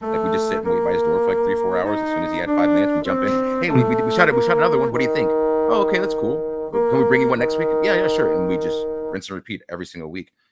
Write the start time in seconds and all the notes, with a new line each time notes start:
0.01 A3
0.64 A#3
1.83 D#4
2.45 D4
3.04 C4
3.67 A3
4.30 A#3
4.91 D#3
6.72 A#3
7.36 D#3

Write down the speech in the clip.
Like we just sit and wait by his door for like three, four hours. As soon as he had five minutes, we jump in. Hey, we, we, we shot it. We shot another one. What do you think? Oh, okay, that's cool. Uh, Can we bring you one next week? Yeah, yeah, sure. And we just rinse and repeat every single week.